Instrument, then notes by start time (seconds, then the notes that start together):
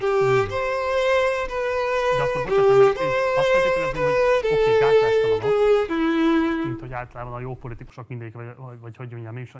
violin
0.00 G4
0.49 C5
1.48 B4
2.49 G4
2.95 C5
3.95 B4
4.42 A4
5.42 G#4
5.89 E4